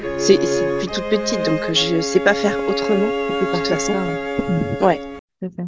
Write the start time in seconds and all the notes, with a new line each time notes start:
0.00 C#3 F4 G#4 C#5
0.86 G#3 G#4 C5 D#5
1.73 C#4 C#5 F5